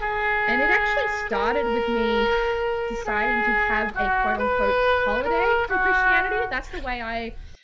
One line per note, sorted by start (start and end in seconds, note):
0.00 1.30 G#4
1.31 3.05 A#4
3.05 3.92 G#4
3.94 4.38 F#4
4.38 5.24 B4
5.24 5.67 A#4
5.68 6.55 F#4